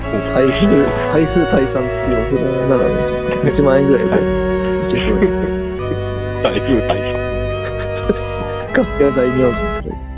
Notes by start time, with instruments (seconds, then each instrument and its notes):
0.00 cello C#4, viola G#4, violin C#5 E5
0.61 cello B3
1.12 viola F#4, violin F#5
1.19 cello A#3
1.76 violin E5
2.30 cello B3, violin B4 D#5
3.47 cello F#3, violin A#4 C#5
5.76 cello B3, violin B4 D#5
7.51 cello A#3
8.65 cello G#3, viola G#4, violin E5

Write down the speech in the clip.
お台風台風退散っていうお札ならねちょっとね1万円ぐらいで いけそうだけど。台風大佐、ガスや大名人って書いて